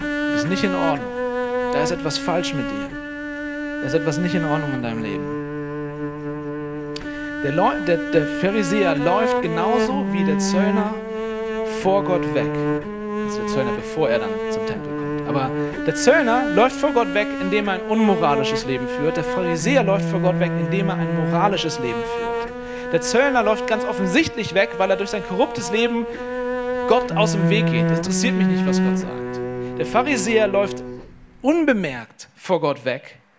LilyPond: \new Staff \with { instrumentName = "cello" } { \time 4/4 \tempo 4 = 62 d'8 cis'8 b4 cis'4 d'4~ | d'4 d2~ d16 d'8.~ | d'8. cis'8 b8 a8 g4 a8.~ | a16 d4 gis4 a4 d8.~ |
d16 d'4 cis'4 a4 b8.~ | b16 e2 ais4 b8.~ | b4 ais2 b4 | e4 fis4 b,2 | }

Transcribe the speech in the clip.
Du bist nicht in Ordnung. Da ist etwas falsch mit dir. Da ist etwas nicht in Ordnung in deinem Leben. Der, der, der Pharisäer läuft genauso wie der Zöllner vor Gott weg. Also der Zöllner, bevor er dann zum Tempel kommt. Aber der Zöllner läuft vor Gott weg, indem er ein unmoralisches Leben führt. Der Pharisäer läuft vor Gott weg, indem er ein moralisches Leben führt. Der Zöllner läuft ganz offensichtlich weg, weil er durch sein korruptes Leben Gott aus dem Weg geht. Es interessiert mich nicht, was Gott sagt. Der Pharisäer läuft unbemerkt vor Gott weg,